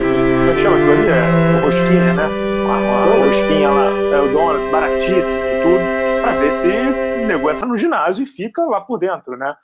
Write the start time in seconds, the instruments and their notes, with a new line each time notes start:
0.00 cello C3, viola E4, violin G4 E5
0.53 cello D3, viola F4
1.07 cello E3, viola G4, violin C5
1.64 cello F3
2.16 cello G3, violin B4 D5
4.36 cello C4, violin C5 E5